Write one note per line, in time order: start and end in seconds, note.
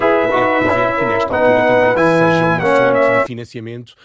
0.00 0.31 E4
0.00 0.28 G#4
0.00 0.96 B4
0.00 1.29 E5
0.31 0.64 D#4
0.31 0.63 F#4
0.64 1.29 C#4
0.64 1.31 E4
0.96 1.29 A#4
1.30 1.95 B3
1.30 1.95 D#4
1.30 2.60 B4
1.30 1.96 F#5
1.95 2.59 E3
1.95 2.60 E4
1.95 2.59 G#5
2.59 3.24 A#3
2.59 3.26 C#4
2.59 3.27 C#5
2.59 2.92 F#5
2.93 3.26 E5